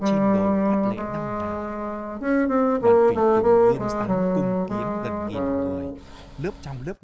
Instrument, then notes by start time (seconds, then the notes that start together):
bassoon
0.00 G3
0.95 G#3
2.20 C#4
2.48 C4
2.81 A#3
3.14 A3
3.42 A#3
3.78 G#3
4.06 F#3
4.68 G#3
5.31 C#3